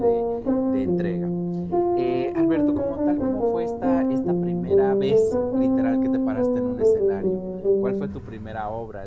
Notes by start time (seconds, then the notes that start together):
0.00 A#3
0.45 C4
0.85 F3
1.72 F4
2.34 E4
2.53 D4
2.76 C#4
2.97 D4
3.20 C4
3.39 A#3
3.82 C4
4.24 F3
4.68 G3
5.08 A3
5.31 B3
5.51 C4
6.35 B3
6.79 A3
6.98 G3
7.22 F#3
7.63 G3